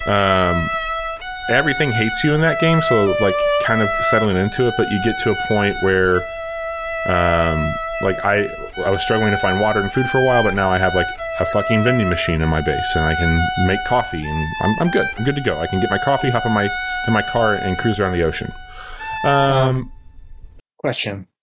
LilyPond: \new Staff \with { instrumentName = "violin" } { \time 4/4 \tempo 4 = 98 e''2 fis''2 | e''4 d''4 e''4 fis''4~ | fis''2 e''2~ | e''2~ e''16 fis''4.~ fis''16~ |
fis''16 g''4 fis''4 e''4.~ e''16~ | e''16 fis''2. a''8.~ | a''16 g''8 fis''2.~ fis''16~ | fis''2. a''4 | }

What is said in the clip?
Um everything hates you in that game, so like kind of settling into it, but you get to a point where um like I I was struggling to find water and food for a while, but now I have like a fucking vending machine in my base and I can make coffee and I'm I'm good. I'm good to go. I can get my coffee, hop in my in my car and cruise around the ocean. Um, Um, Question.